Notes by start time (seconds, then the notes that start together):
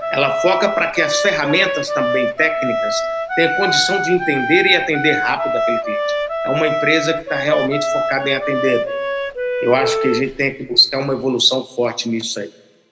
0.00 E5
0.94 D5
1.43 C#5
1.86 D5
2.36 E5
3.28 F#5
4.18 G5
4.92 F#5
5.37 E5
5.83 D5
6.28 E5
7.26 C#5
7.45 D5
7.69 E5
8.16 C#5
8.39 D5
8.85 C#5
9.34 B4
9.77 A4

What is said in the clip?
Ela foca para que as ferramentas também técnicas tenham condição de entender e atender rápido aquele cliente. É uma empresa que está realmente focada em atender. Eu acho que a gente tem que buscar uma evolução forte nisso aí.